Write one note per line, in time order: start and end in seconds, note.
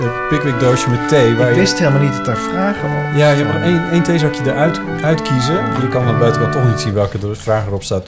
0.00 0.46 B3
0.00 0.48 F#4
0.00 0.69 B4
0.00 0.43 D5
0.43 0.94 C#4
0.43 0.95 E4
0.43 0.89 E5
0.69 1.35 A4
0.93 1.40 D4
0.93 2.33 D4
0.93 1.85 F#5
1.35 1.84 B3
1.35 2.28 B4
1.84 2.30 G3
1.84 2.73 E5
2.30 2.76 A3
2.30 2.77 C#4
2.30 4.17 A4
2.73 3.70 D3
2.73 5.31 D4
2.73 4.58 F#5
3.71 3.94 D4
3.94 4.17 C#4
4.17 4.40 B3
4.17 4.87 B4
4.40 4.61 A3
4.59 4.83 G3
4.59 4.82 E5
4.83 5.06 E3
4.83 5.10 G4
4.83 4.97 F#5
4.97 5.09 G5
5.08 5.54 A3
5.08 5.78 A4
5.08 5.91 E5
5.32 5.55 B3
5.55 6.01 A2
5.55 6.01 C#4
5.78 6.01 G4
5.91 6.94 D5
6.02 6.94 D3
6.02 6.95 A3
6.02 6.95 F#4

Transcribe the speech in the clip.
Pickwick doosje met thee. Waar Ik je, wist helemaal niet dat daar vragen op Ja, je mag één, één theezakje eruit uitkiezen. Je kan aan de buitenkant toch niet zien welke de vraag erop staat.